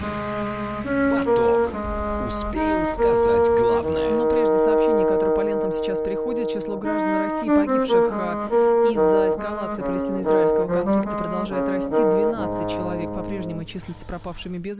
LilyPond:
\new Staff \with { instrumentName = "bassoon" } { \time 4/4 \tempo 4 = 141 gis2 cis'4 ais4 | gis2 dis'4 ais4~ | ais4 dis2.~ | dis1 |
dis'4. d'8 c'8 ais8 gis4 | ais4 dis4 gis4 cis4 | dis4 f8 g8 gis4 cis4 | dis4 gis,2. | }